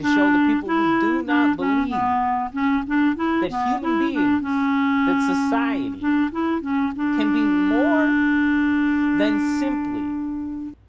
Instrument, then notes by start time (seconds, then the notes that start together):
clarinet
0.00 D4
0.65 E4
1.24 D4
1.57 C#4
1.87 B3
2.52 C#4
2.87 D4
3.15 E4
3.48 B3
3.81 E4
4.11 D4
4.41 C#4
5.99 D4
6.31 E4
6.61 C#4
6.95 D4